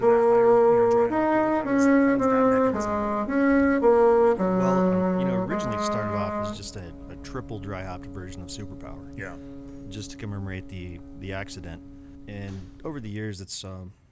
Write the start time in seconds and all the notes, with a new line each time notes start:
0.00 A#3
1.09 D#4
1.64 C#4
2.18 C4
2.72 G#3
3.26 C#4
3.81 A#3
4.38 F#3
5.48 G#3
6.54 C#3